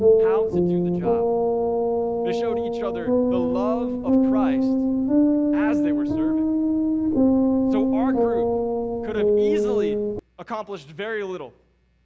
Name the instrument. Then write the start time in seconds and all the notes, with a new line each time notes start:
tuba
0.00 A3
0.51 F3
1.04 A#3
3.06 B3
4.06 C4
5.07 D4
6.09 D#4
7.15 C4
8.14 A#3
9.14 G#3